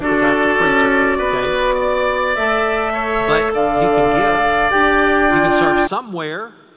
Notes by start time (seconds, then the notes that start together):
0.00 D4 F#4 A4 D5
0.59 C#4
1.18 B3 B4
1.75 D5
2.34 A3 A4 E5
2.93 C#5
3.53 D3 D5 F5
4.70 D4 G4 G5
5.29 F4